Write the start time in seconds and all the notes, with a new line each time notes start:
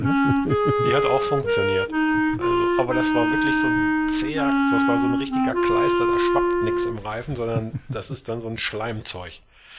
0.00 C#4
0.46 G#4
1.43 A#4
1.88 D#4
2.38 F4
2.87 D#4
4.32 C#4
5.28 C4
5.52 F4